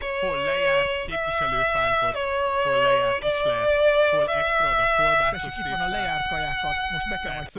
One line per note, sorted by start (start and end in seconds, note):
0.00 1.08 C#5
1.10 2.14 E5
2.14 3.21 C#5
3.21 4.27 D5
4.27 5.33 E5
5.33 7.48 F#5